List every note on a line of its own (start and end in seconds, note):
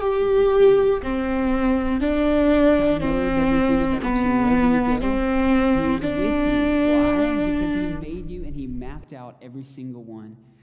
0.00 1.00 G4
1.02 2.00 C4
2.00 3.00 D4
3.00 4.00 C4
4.02 5.00 B3
5.00 6.00 C4
6.01 8.01 D4